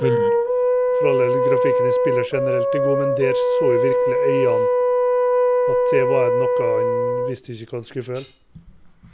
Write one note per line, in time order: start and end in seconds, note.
0.00 0.45 A#4
0.45 2.30 B4
2.31 3.20 C#5
3.20 7.35 B4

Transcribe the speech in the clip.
For, mm. For alle grafikken i spillet generelt er god, men der så jo virkelig øynene at det var noe han visste ikke hva han skulle føle.